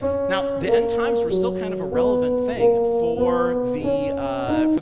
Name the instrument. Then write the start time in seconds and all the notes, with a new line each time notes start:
tuba
0.01 C#4
0.67 A#3
1.29 F#3
1.91 B3
2.58 A#3
3.16 B3
3.83 C#4
4.47 D#4